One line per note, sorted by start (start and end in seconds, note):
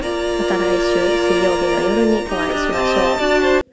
0.00 2.26 A#3
0.00 2.28 F4
0.00 2.27 D5
0.00 2.72 A#5
2.28 2.50 D#4
2.28 3.18 G4
2.28 3.18 D#5
2.52 2.73 D4
2.72 3.18 C4
2.72 3.61 A5
3.18 3.61 D4
3.18 3.61 F#4
3.18 3.41 D5
3.41 3.61 C5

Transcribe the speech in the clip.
また来週水曜日の夜にお会いしましょう。